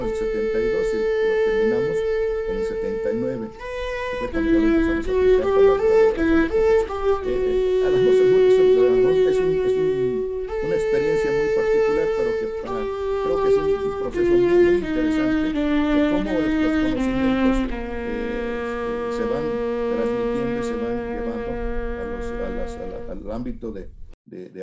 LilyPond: \new Staff \with { instrumentName = "viola" } { \time 4/4 \tempo 4 = 83 a'1~ | a'4 b'4 e'4 fis'8 g'8 | a'8 e'8 a'8 g'8 fis'2~ | fis'2~ fis'8 a'4.~ |
a'4. g'2 f'8~ | f'8 dis'4 d'4 dis'4 c'8~ | c'8 ais2.~ ais8~ | ais1 | }